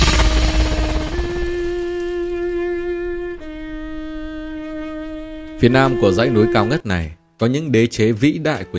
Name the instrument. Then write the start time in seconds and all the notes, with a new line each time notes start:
viola
0.00 D#4
1.11 F4
3.39 D#4
5.67 F4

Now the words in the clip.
Phía nam của dãy núi cao ngất này có những đế chế vĩ đại của